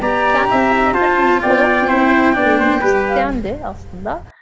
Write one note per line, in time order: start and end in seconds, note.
0.00 0.47 B3
0.00 0.94 G4
0.00 0.48 D5
0.00 0.93 A#5
0.50 0.93 C4
0.50 0.94 E5
0.93 1.39 F4
0.93 1.88 F4
0.93 1.40 C5
0.93 1.40 A5
1.41 1.90 B3
1.41 1.88 D5
1.41 3.05 G5
1.88 2.36 C4
1.88 2.33 E4
1.88 2.35 C5
2.33 2.82 B3
2.33 2.80 D4
2.33 2.59 D5
2.59 2.80 C5
2.80 3.29 G3
2.80 3.28 G4
2.80 3.27 B4
3.07 3.31 F5